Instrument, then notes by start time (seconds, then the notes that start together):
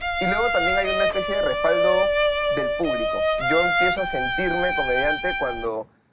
violin
0.00 F5
0.84 D#5
1.13 D5
2.84 D#5
3.40 F5
3.96 G5